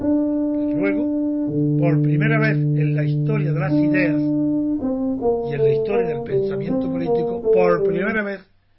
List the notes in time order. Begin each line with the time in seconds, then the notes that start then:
0.00 D4
1.47 D3
3.68 D4
4.81 C4
5.21 A#3
5.56 A3
5.91 A#3
6.29 G3
6.68 C4
7.05 A#3
7.43 A3
7.77 G3